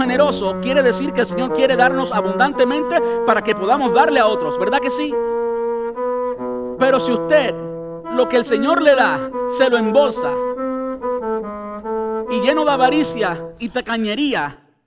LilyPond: \new Staff \with { instrumentName = "bassoon" } { \time 4/4 \tempo 4 = 142 fis,4 fis2 f8 dis8 | f4 fis4 b4 ais4 | gis4 ais4 b2 | ais2 b4 b,4 |
e2. e'4 | cis'4 c'4 b4 a4 | b4 c'4 b8 a8 gis4 | a4 b4 e2 | }